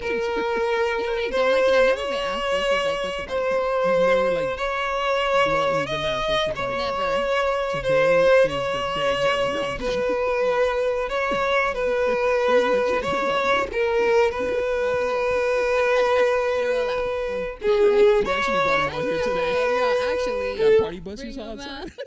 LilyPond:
\new Staff \with { instrumentName = "violin" } { \time 4/4 \tempo 4 = 92 ais'2 c''4 cis''4~ | cis''4 c''2 cis''4~ | cis''4 dis''4 cis''2 | c''4 cis''2 b'4~ |
b'4 cis''4 b'2 | cis''4 ais'4 b'2~ | b'2. gis'4 | cis''4 b'2~ b'8 a'8 | }